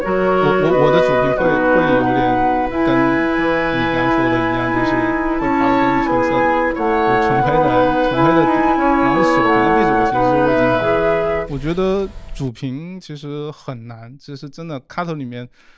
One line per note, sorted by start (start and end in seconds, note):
0.00 0.67 F#3
0.00 1.37 F#4
0.00 0.71 A#4
0.00 0.67 C#5
0.67 1.34 B3
0.67 1.36 B4
0.67 1.37 D#5
1.36 2.70 B2
1.36 2.71 D#4
1.36 2.03 F#4
1.36 2.00 B4
2.00 5.42 B4
2.00 2.67 F#5
2.70 3.37 E4
2.70 7.43 E4
2.70 5.38 G#5
3.37 4.04 E3
4.05 4.72 E4
4.73 5.40 D#4
5.38 6.05 C#4
5.38 6.09 C#5
5.38 6.05 A5
6.05 6.72 B3
6.05 6.74 G#4
6.05 6.72 G#5
6.74 7.41 A3
6.74 7.42 C#5
6.74 8.12 F#5
7.41 8.08 B3
7.41 8.13 D#4
7.41 8.78 B4
8.12 8.44 E4
8.12 10.11 E4
8.12 9.46 G#5
8.44 8.76 D#4
8.76 9.10 C#4
8.76 10.13 C#5
9.12 9.42 B3
9.42 10.09 A3
9.42 10.46 F#5
10.11 10.80 B3
10.11 10.78 D#4
10.11 11.48 B4
10.46 11.47 E5
10.79 11.48 E3
10.79 11.46 G#4